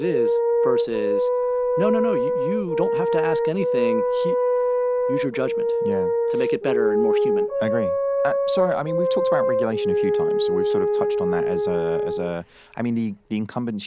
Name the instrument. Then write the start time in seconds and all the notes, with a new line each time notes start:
horn
0.00 A#4
0.91 B4
2.67 A#4
3.54 B4
5.32 A#4
6.61 G#4
7.48 C#5
8.84 C5
9.69 G#4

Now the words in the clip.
it is versus no no no you, you don't have to ask anything he, use your judgment Yeah, to make it better and more human I agree. Uh, sorry, I mean we've talked about regulation a few times, so we've sort of touched on that as a as a. I mean the the incumbents